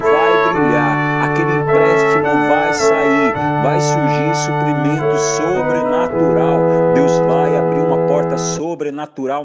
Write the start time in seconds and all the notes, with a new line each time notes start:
0.00 A3 E4 A4 C#5
0.53 D3 F#4 D5
1.65 A3 C#4 E5
2.23 D4 F#5
2.78 A3 C#4 E5
3.33 D3 D4 F#5
4.97 A3 E4 C#5
5.54 B3 D#4 B4
5.84 E5
6.09 E3 B3 G#4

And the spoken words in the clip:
vai brilhar. Aquele empréstimo vai sair. Vai surgir suprimento sobrenatural. Deus vai abrir uma porta sobrenatural